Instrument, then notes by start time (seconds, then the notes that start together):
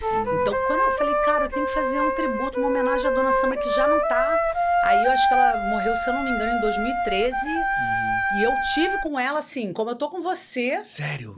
flute
0.01 A4
0.24 B4
0.51 C5
0.97 D5
1.51 C5
2.53 B4
3.02 C5
3.55 D5
4.02 E5
4.54 F5
5.03 G5
5.52 F5
7.31 G5
7.44 G#5
7.55 G5